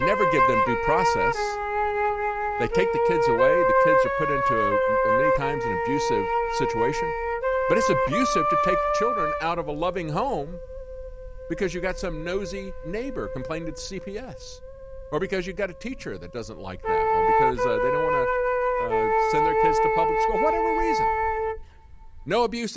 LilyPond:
\new Staff \with { instrumentName = "flute" } { \time 4/4 \tempo 4 = 89 c''4 ais'4 gis'2 | ais'4 c''4 cis''4 c''4 | ais'2. c''4 | d''2 c''2~ |
c''1~ | c''1~ | c''4 a'4 b'2 | a'1 | }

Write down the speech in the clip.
never give them due process. They take the kids away. The kids are put into a, many times an abusive situation. But it's abusive to take children out of a loving home because you got some nosy neighbor complaining to CPS, or because you got a teacher that doesn't like them, or because uh, they don't want to uh, send their kids to public school, whatever reason. No abuse